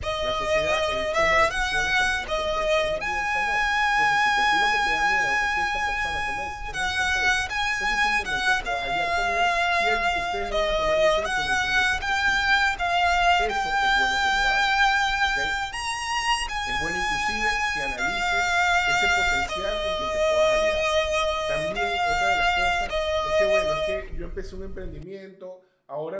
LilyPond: \new Staff \with { instrumentName = "violin" } { \time 4/4 \tempo 4 = 80 dis''4. e''8 fis''4 dis''4 | gis''1~ | gis''4 fis''4 gis''4 fis''8 f''8~ | f''2 dis''4 fis''4 |
g''4 f''4 g''2~ | g''4 ais''4 gis''2 | f''2 dis''2~ | dis''4 f''4. dis''4. | }